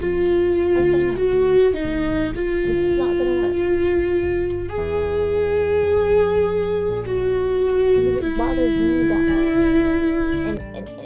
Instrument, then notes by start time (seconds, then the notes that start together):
viola
0.00 F4
1.17 F#4
1.73 D#4
2.35 F4
4.69 G#4
7.05 F#4
8.21 E4